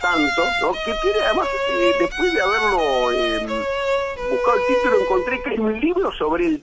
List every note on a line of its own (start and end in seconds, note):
0.00 0.69 F5
0.73 1.41 D#5
1.41 2.10 C#5
2.11 2.77 F#5
2.77 3.46 D#5
3.48 4.16 C#5
4.16 5.54 B4